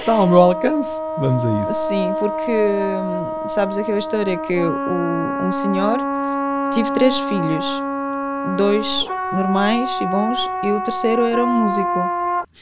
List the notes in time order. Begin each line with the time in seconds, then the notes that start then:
0.00 D#4
4.52 C#4
9.08 F#4
11.31 F4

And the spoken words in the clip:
está ao meu alcance, vamos a isso. Sim, porque sabes aquela história que o, um senhor tive três filhos, dois normais e bons, e o terceiro era um músico.